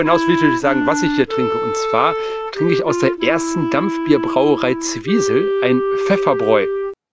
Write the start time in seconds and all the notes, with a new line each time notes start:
0.03 E4
0.61 D4
1.27 A4
2.54 G4
2.84 F4
3.17 E4
5.04 G4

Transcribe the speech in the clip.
hinaus will ich natürlich sagen, was ich hier trinke. Und zwar trinke ich aus der ersten Dampfbierbrauerei Zwiesel ein Pfefferbräu.